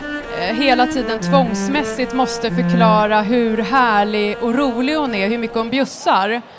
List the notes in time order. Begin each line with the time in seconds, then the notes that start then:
0.00 D4
0.23 A#3
0.47 D#4
0.98 A3
1.20 F3
1.48 G3
1.75 A3
1.97 A#3
2.49 F3
3.00 A#3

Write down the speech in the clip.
Eh, hela tiden tvångsmässigt måste förklara hur härlig och rolig hon är, hur mycket hon bjussar.